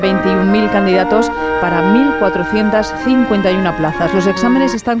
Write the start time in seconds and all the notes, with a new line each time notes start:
0.00 C4 D#4 G4 D#5
0.23 A#3
0.45 G#3 C5 F5
0.89 A#3 D4 A#4
1.34 D#3 D#4 G5
2.57 D#4
2.99 C4 C5
3.46 G#3 G#5
3.89 C#4 F4 C#5
4.33 F#3 F#4 A#5
4.53 F4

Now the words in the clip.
21.000 candidatos para 1.451 plazas. Los exámenes están